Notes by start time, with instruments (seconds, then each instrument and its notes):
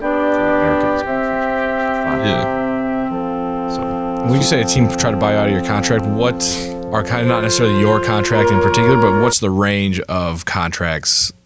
0.00 bassoon B3, clarinet D4, oboe G4, flute D5
1.05 bassoon C4, clarinet C4, flute E5
2.06 bassoon C3
3.09 bassoon F3, oboe A4, flute F5
7.23 clarinet F4, flute C5
8.28 bassoon A#3, oboe A#4, flute C#5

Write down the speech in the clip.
three Americans are gonna finish in first or five. Yeah. Or whatever. So And when you say a team try to buy out of your contract, what are kind of not necessarily your contract in particular, but what's the range of contracts?